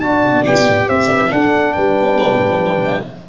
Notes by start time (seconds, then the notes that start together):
0.00 D4 F#4 D5 A5
0.45 B3 G4 G5
0.87 C4 C5 E5
1.09 B4
1.29 D4 A4 F#5
1.73 G3 B4 G5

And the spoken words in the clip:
O condomínio. Isso, exatamente. O condômino. O condômino. Né?